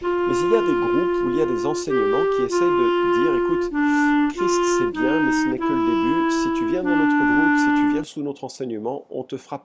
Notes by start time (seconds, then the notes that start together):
0.01 F4
1.87 G4
2.49 F4
3.70 D4
4.35 F4
4.92 D#4
5.58 E4
6.81 D4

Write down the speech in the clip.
Mais il y a des groupes où il y a des enseignements qui essaient de dire, écoute, Christ c'est bien, mais ce n'est que le début. Si tu viens dans notre groupe, si tu viens sous notre enseignement, on te fera